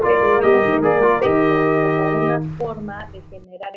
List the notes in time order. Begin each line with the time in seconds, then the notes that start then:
0.00 A#3 F4 A#4 D5
0.20 G#3
0.42 G3 G4 D#5
0.64 D#3
0.82 A#3 G#4 D5
1.02 F4
1.21 D#3 G4 D#5